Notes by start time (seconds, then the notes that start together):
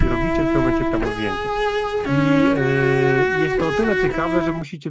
0.00 E4
1.03 G#4
2.05 C#4
2.56 F#4
3.60 G#4
3.83 F#4
4.11 E4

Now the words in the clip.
i robicie w tym momencie temu zdjęcie. I e, jest to o tyle ciekawe, że musicie